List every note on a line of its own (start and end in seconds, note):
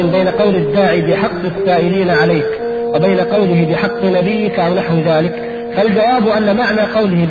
0.00 0.24 C4
0.29 0.53 A#3
0.53 1.03 G#3
1.03 1.29 G3
1.30 1.54 F3
1.54 2.06 G3
2.09 2.57 A3
2.57 7.22 A#3